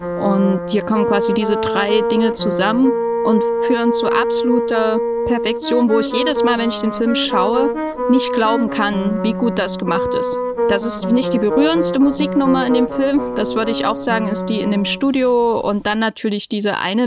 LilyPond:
\new Staff \with { instrumentName = "bassoon" } { \time 4/4 \tempo 4 = 128 f2 ais4 a4 | ais4 f4 ais2~ | ais1 | dis'8 cis'8 b8 ais8 gis4 cis'8 b8 |
ais8 dis'8 b4 cis'8 cis8 fis4~ | fis4 b4. ais8 gis8 fis8 | f8 dis8 f8 cis8 fis8 f8 dis8 cis8 | b,4 cis4 fis2 | }